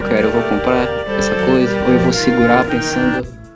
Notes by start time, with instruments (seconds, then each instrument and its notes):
0.00 cello G3 G4, clarinet A#4 D5
0.26 cello A3
0.53 cello A#3
1.06 cello G3 A4, clarinet C5
1.34 cello F#3
1.59 cello G3 G4, clarinet A#4
1.87 cello F3
2.11 cello D#3 F4, clarinet F5
2.41 cello D3
2.67 cello D#3 D#4, clarinet G5
2.96 cello D4